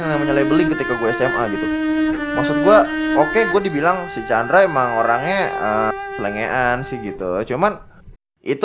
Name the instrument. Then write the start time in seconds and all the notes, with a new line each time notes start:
cello
0.00 D#4
0.70 F4
1.43 D#4
2.16 D4
2.85 D#4
3.20 F4
3.57 G4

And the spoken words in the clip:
yang namanya labeling ketika gue SMA gitu. Maksud gue oke okay, gue dibilang si Chandra emang orangnya uh, selengean sih gitu. Cuman itu